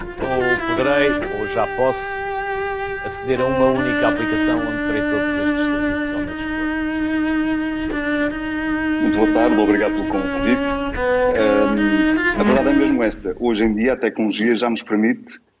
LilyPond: \new Staff \with { instrumentName = "cello" } { \time 4/4 \tempo 4 = 148 f'8 g'8 f'8 e'8 d'4 g'4~ | g'1~ | g'16 c'4 d'4 dis'4 d'8.~ | d'2.~ d'8 dis'8~ |
dis'2.~ dis'8 d'8~ | d'8 dis'2.~ dis'8~ | dis'4 cis'2 b4 | cis'4 dis'4 f'8 gis8 dis'4 | }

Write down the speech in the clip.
Ou poderei, ou já posso, aceder a uma única aplicação onde terei todos estes serviços ao meu dispor? Muito boa tarde, obrigado pelo convite. Um, a verdade é mesmo essa. Hoje em dia a tecnologia já nos permite